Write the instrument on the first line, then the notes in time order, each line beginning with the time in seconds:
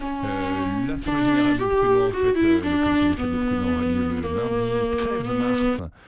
viola
0.00 C#4
1.06 D4
1.58 G4
2.13 F#4
2.35 E4
2.63 D4
3.17 B3
4.22 A#3
5.25 B3